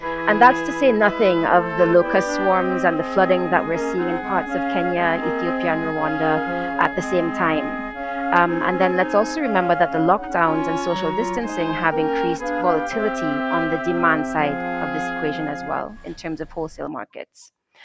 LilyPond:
<<
  \new Staff \with { instrumentName = "flute" } { \time 4/4 \tempo 4 = 121 b'2 e''4 c''4 | d''4 dis''2. | fis''4 f''4 dis''2 | f''2 dis''2 |
f''4 gis''2 f''4~ | f''8 fis''8 gis''4 ais''4 gis''4 | g''4 f''4 e''2~ | e''4 f''2. | }
  \new Staff \with { instrumentName = "oboe" } { \time 4/4 gis'2 b'4 a'4 | g'2 gis'2~ | gis'1~ | gis'1~ |
gis'1~ | gis'4 cis''2 c''4 | ais'4 gis'8 g'2~ g'8~ | g'4 gis'2. | }
  \new Staff \with { instrumentName = "clarinet" } { \time 4/4 e'2.~ e'8 f'8 | e'8 d'8 c'2~ c'8 cis'8 | dis'8 c'8 cis'4 c'2 | cis'2 c'2 |
cis'4 dis'8 cis'8 dis'4 cis'4~ | cis'8 dis'16 cis'16 f'4 fis'8 f'8 dis'4 | cis'4 d'4 c'2~ | c'1 | }
  \new Staff \with { instrumentName = "bassoon" } { \time 4/4 e2 gis4 a4 | b4 c'2 gis8 ais8 | c'8 gis8 cis'4 gis8 ais8 c'8 gis8 | cis8 dis8 f8 cis8 gis2 |
cis'4 c'2 cis'4 | cis4 cis'4 fis4 gis4 | ais4 b4 c'2 | c4 f2. | }
>>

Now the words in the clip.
And that's to say nothing of the locust swarms and the flooding that we're seeing in parts of Kenya, Ethiopia, and Rwanda at the same time. Um, and then let's also remember that the lockdowns and social distancing have increased volatility on the demand side of this equation as well in terms of wholesale markets.